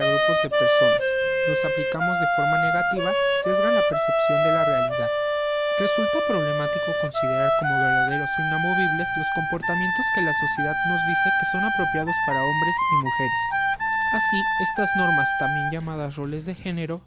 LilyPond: \new Staff \with { instrumentName = "clarinet" } { \time 4/4 \tempo 4 = 122 dis''4 d''4 c''2 | f''2 cis''4 d''4 | e''2 d''2~ | d''2~ d''8 e''4 fis''8~ |
fis''8 g''2. a''8~ | a''4. g''2~ g''8~ | g''8 a''8 ais''4 c'''8 ais''4 g''8 | a''2 g''2 | }